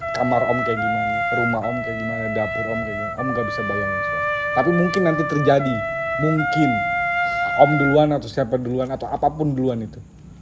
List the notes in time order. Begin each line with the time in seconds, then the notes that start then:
0.00 E5
0.76 F5
1.62 E5
3.17 D5
5.58 E5
6.37 F5